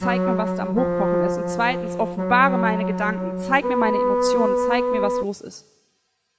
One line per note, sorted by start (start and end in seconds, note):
0.00 0.73 F#3
0.75 2.16 F3
2.16 3.60 F#3
3.60 5.23 B3